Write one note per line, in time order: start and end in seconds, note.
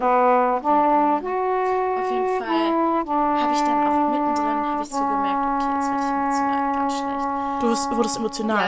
0.00 0.61 B3
0.61 1.20 D4
1.20 2.41 F#4
2.43 3.04 E4
3.04 4.86 D4
4.87 8.51 C#4